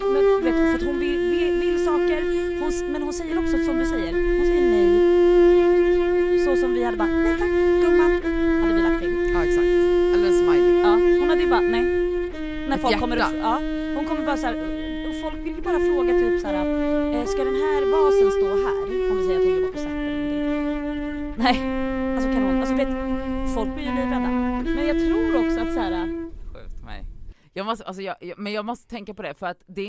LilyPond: \new Staff \with { instrumentName = "viola" } { \time 4/4 \tempo 4 = 73 g'8 e'8 f'2. | e'4 f'2.~ | f'8 e'8 f'4 e'4 f'4~ | f'2. dis'4~ |
dis'2. f'4 | d'4 g'2 fis'4 | d'2 c'2~ | c'4 b4 e'2 | }